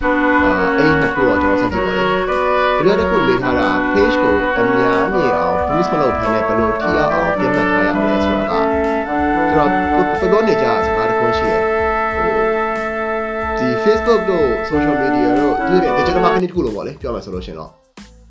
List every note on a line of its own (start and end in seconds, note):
0.01 0.56 B3
0.01 0.55 D4
0.01 1.70 F#4
0.01 0.57 B4
0.55 1.13 A#3
0.55 1.12 C#4
0.55 1.13 C#5
1.13 1.70 B3
1.13 1.73 D4
1.13 1.70 B4
1.70 2.27 F#3
1.70 3.10 F#4
1.70 2.26 A#4
1.70 2.27 C#5
2.27 2.83 B3
2.27 2.83 B4
2.27 2.83 D5
2.83 3.39 F#3
2.83 3.40 A#4
2.83 3.39 C#5
3.10 3.39 E4
3.39 3.96 B2
3.39 4.52 D4
3.39 5.67 F#4
3.39 4.53 B4
3.98 4.54 B3
4.53 5.10 A#3
4.53 5.10 C#4
4.53 5.09 C#5
5.10 6.21 B3
5.10 5.66 B3
5.10 6.23 D5
5.66 6.23 G#3
5.66 6.79 E4
6.21 7.35 A3
6.21 6.79 A3
6.21 6.79 C#5
6.79 7.08 D3
6.79 7.08 F#4
6.79 7.93 D5
7.08 7.35 E3
7.08 7.37 G4
7.35 7.92 F#3
7.35 8.48 D4
7.35 7.93 A4
7.92 8.48 G3
7.92 8.50 B4
7.92 9.05 E5
8.48 9.04 A3
8.48 9.07 C#4
8.48 15.83 A4
9.05 9.32 D3
9.05 10.19 D4
9.05 10.18 F#5
9.32 9.61 E3
9.64 9.89 F#3
9.89 10.17 D3
10.18 14.69 A3
10.18 14.71 C#4
10.18 14.71 E5
14.69 15.54 D4
14.69 15.56 D4
14.69 16.40 F#5
15.56 15.85 C#4
15.56 15.84 E4
15.83 16.12 B3
15.83 16.40 F#4
15.83 16.12 D5
16.12 16.40 A3
16.12 16.40 C#5